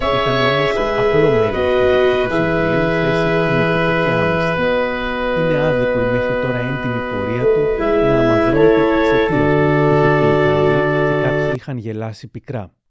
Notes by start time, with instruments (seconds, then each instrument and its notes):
0.00 tuba C#4, viola G#4, oboe C#5, clarinet E5
0.75 tuba G#3, oboe B4
1.12 tuba A3
1.52 tuba B3, viola F#4, clarinet D#5
2.29 tuba E3, viola G#4, clarinet E5
4.56 tuba B3, viola F#4, clarinet D#5
7.39 tuba A3
7.77 tuba G#3, viola E4, clarinet E5
8.53 tuba A3, oboe A4, clarinet C#5
9.28 tuba D3, viola F#4, clarinet D5